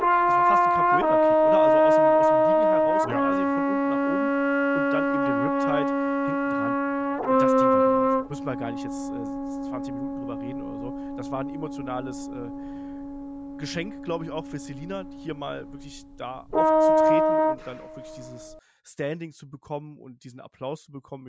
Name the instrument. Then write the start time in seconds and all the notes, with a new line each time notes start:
trombone
0.00 F4
1.01 D#4
3.09 C#4
7.23 C4
8.22 C#4
16.54 D#4